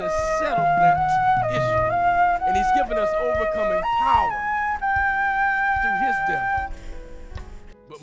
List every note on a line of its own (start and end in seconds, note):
0.00 0.48 D#5
0.49 0.94 F5
0.94 1.42 F#5
1.42 1.90 D#5
1.90 2.38 F5
2.38 2.86 F#5
2.88 3.82 D#5
3.82 4.30 A#5
4.30 4.78 G#5
4.80 6.72 G5